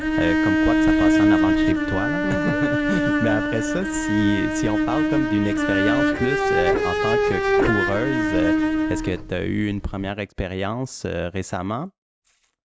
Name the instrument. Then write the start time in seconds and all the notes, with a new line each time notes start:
cello
0.00 D#4
1.75 D4
3.82 D#4
5.56 D4
6.16 G4
6.76 G#4
7.32 G4
7.66 F4
7.92 D#4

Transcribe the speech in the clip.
Euh, comme quoi que ça passait en avant de chez toi. Là. Mm-hmm. Mais après ça, si, si on parle comme d'une expérience plus euh, en tant que coureuse, euh, est-ce que tu as eu une première expérience récemment?